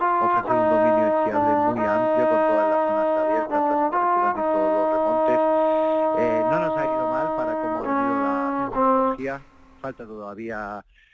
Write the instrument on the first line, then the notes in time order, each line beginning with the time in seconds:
trombone
0.00 F4
0.46 D#4
1.32 D4
1.77 D#4
3.49 D4
3.92 F4
4.35 D#4
7.84 C#4
8.74 C4